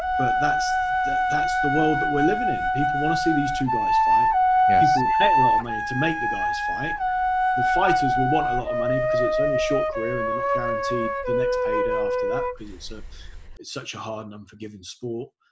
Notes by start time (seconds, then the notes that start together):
0.00 F#5
3.66 A5
4.32 F#5
4.96 A5
5.66 G#5
6.97 F#5
8.63 D#5
9.92 C#5
11.24 B4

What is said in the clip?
but that's that's the world that we're living in. People want to see these two guys fight. Yes. People pay a lot of money to make the guys fight. The fighters will want a lot of money because it's only a short career and they're not guaranteed the next payday after that because it's a it's such a hard and unforgiving sport.